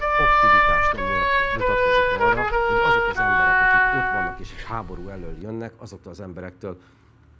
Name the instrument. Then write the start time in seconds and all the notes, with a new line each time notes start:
oboe
0.00 D5
0.96 C#5
1.59 B4
2.19 A#4
2.36 G#4
2.51 A#4
3.15 F#4